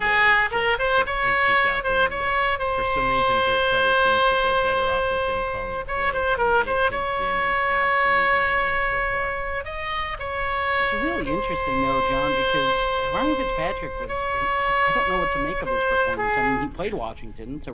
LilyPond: \new Staff \with { instrumentName = "oboe" } { \time 4/4 \tempo 4 = 115 gis'4 ais'8 c''8 cis''4. c''8 | cis''4 c''2.~ | c''2.~ c''16 cis''8 c''16~ | c''16 ais'8 c''8 cis''2~ cis''8.~ |
cis''2~ cis''8 dis''4 cis''8~ | cis''4. c''2~ c''8~ | c''2. cis''4~ | cis''2 c''4 gis'4 | }